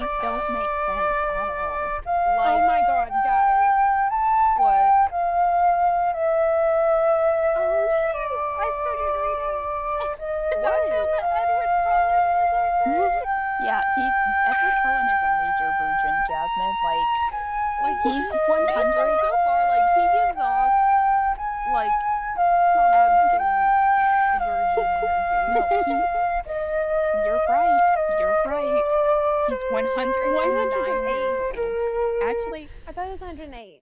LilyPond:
\new Staff \with { instrumentName = "flute" } { \time 4/4 \tempo 4 = 59 d''2 f''4 g''4 | a''8 g''8 f''4 e''2 | d''2 dis''4 f''4~ | f''4 g''2. |
ais''4 gis''4 dis''4 f''4 | g''4 gis''4 f''4 g''4 | f''2 dis''4 f''8 dis''8 | d''4 c''2 ais'4 | }